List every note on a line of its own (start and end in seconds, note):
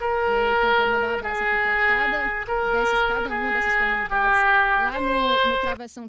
0.00 1.23 A#4
1.23 2.46 G#4
2.47 3.29 A#4
3.29 4.09 G#4
4.09 4.92 G4
4.93 5.75 C5